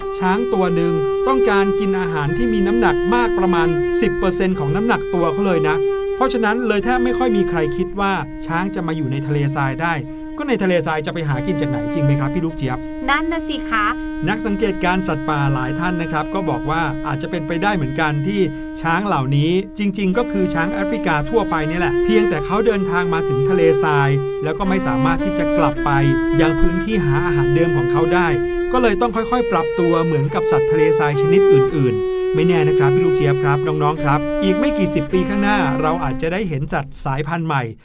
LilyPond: \new Staff \with { instrumentName = "viola" } { \time 4/4 \tempo 4 = 53 g'2 f'2 | g'2 f'4 dis'4~ | dis'2 d'4 dis'4~ | dis'1~ |
dis'4.~ dis'16 d'4 dis'8 f'8 g'16~ | g'4.~ g'16 c'8 d'8 e'4 f'16~ | f'4.~ f'16 ais'4 a'8. g'8 | fis'2 d'4 c'4 | }